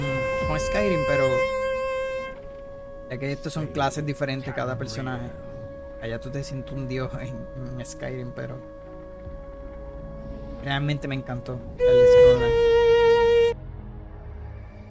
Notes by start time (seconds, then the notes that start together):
0.00 C5
2.34 C#5
11.79 B4
12.37 A#4